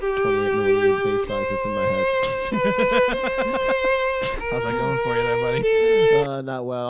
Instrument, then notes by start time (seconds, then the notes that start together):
violin
0.00 G4
1.28 C5
2.51 B4
3.12 C5
4.39 A#4
5.62 A4